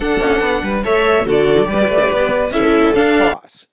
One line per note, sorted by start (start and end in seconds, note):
0.00 0.82 D4
0.00 0.21 D4
0.00 0.61 A4
0.00 0.82 F#5
0.21 0.41 C#4
0.41 0.62 B3
0.62 0.83 G3
0.62 0.84 B4
0.83 1.26 A3
0.83 1.25 A4
0.83 1.26 C#5
0.83 1.27 E5
1.25 1.67 D3
1.25 1.63 F#4
1.25 1.68 A4
1.25 2.51 D5
1.63 1.88 G3
1.63 2.47 G4
1.63 2.53 B4
1.88 2.09 A3
2.12 2.50 B3
2.50 2.92 C#4
2.50 2.94 E4
2.50 3.34 A4
2.50 2.93 E5
2.94 3.34 D4
2.94 3.34 F5